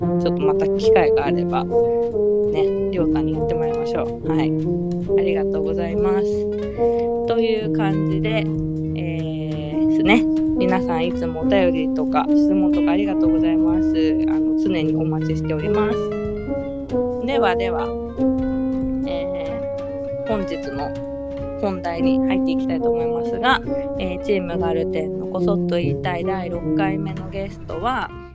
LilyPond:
\new Staff \with { instrumentName = "tuba" } { \time 4/4 \tempo 4 = 71 f8 g8 a8 f8 ais8 gis8 g8 dis8 | ais4 dis8 f8 g4 gis4 | ais4 dis2~ dis8 dis'8~ | dis'8 b4 c'4 d'4 dis'8~ |
dis'4. dis4 gis4 cis'8 | b8 ais4 c'4 cis'4.~ | cis'2 c'4 ais4 | cis'4 fis4 f8 cis8 fis8 dis8 | }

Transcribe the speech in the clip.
ちょっとまた機会があれば。ねりょうたにやってもらいましょう。はい。ありがとうございます。という感じでえー、ですね。皆さんいつもお便りとか質問とかありがとうございます。あの常にお待ちしております。ではでは、えー本日の本題に入っていきたいと思いますが、えーチームガルテンのこそっと言いたい第6回目のゲストは、